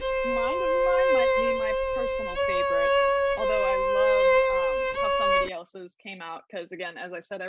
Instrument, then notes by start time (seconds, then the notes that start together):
violin
0.00 C5
2.35 C#5
3.38 C5
4.94 C#5